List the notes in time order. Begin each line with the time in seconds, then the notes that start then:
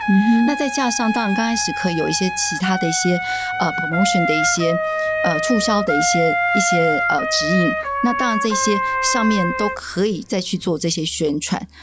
0.00 G#5
2.62 F#5
3.92 F5
4.59 D#5
5.87 F5
7.17 D#5
7.83 C#5
8.50 C5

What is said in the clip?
嗯、那再加上，当然刚开始可以有一些其他的一些 呃 promotion 的一些 呃促销的一些一些呃指引。那当然这些上面都可以再去做这些宣传。